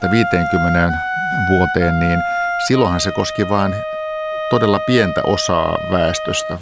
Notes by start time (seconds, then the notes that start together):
0.00 F5
0.87 F#5
1.79 F5
2.71 D#5